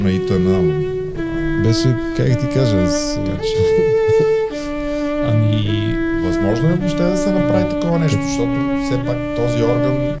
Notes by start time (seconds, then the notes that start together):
0.00 F#4
1.16 E4
2.27 D4
3.39 A4
4.50 D4
5.67 E4
6.80 D4
7.92 C#4
9.04 D4